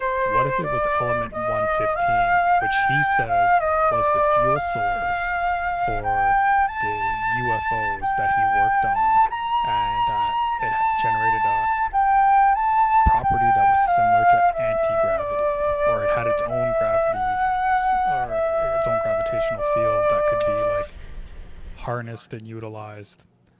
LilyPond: \new Staff \with { instrumentName = "flute" } { \time 4/4 \tempo 4 = 92 c''4 d''4 dis''4 f''4 | g''4 f''8 dis''8 d''4 f''4~ | f''4~ f''16 g''4 a''4.~ a''16~ | a''16 g''4. a''8 ais''4.~ ais''16~ |
ais''16 a''2 g''4 a''8.~ | a''16 g''4 f''4 e''4 d''8.~ | d''4~ d''16 e''4 fis''4.~ fis''16 | e''2 d''2 | }